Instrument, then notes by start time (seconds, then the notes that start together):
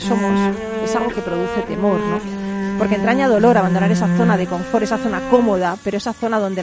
cello
0.03 G3
0.53 A3
1.12 A#3
1.67 G#3
2.21 G3
3.36 F3
4.44 C4